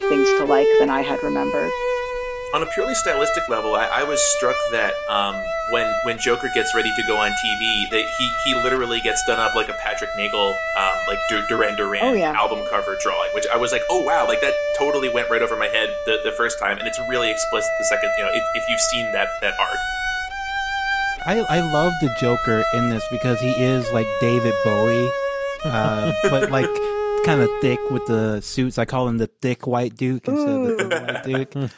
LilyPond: \new Staff \with { instrumentName = "violin" } { \time 4/4 \tempo 4 = 68 g'8 a'8 b'2 e''4 | d''2 e''4 fis''4~ | fis''4 e''4 fis''4 e''4~ | e''2 d''2~ |
d''2. e''4~ | e''2 fis''4 g''4 | fis''4 e''4 dis''4 cis''4~ | cis''4 dis''4 gis'2 | }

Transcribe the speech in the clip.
things to like than I had remembered. On a purely stylistic level, I, I was struck that um, when when Joker gets ready to go on TV, that he he literally gets done up like a Patrick Nagel, um, like Duran Duran oh, yeah. album cover drawing, which I was like, oh wow, like that totally went right over my head the, the first time, and it's really explicit the second, you know, if, if you've seen that that art. I I love the Joker in this because he is like David Bowie, uh, but like kind of thick with the suits. I call him the thick white Duke instead of the white Duke.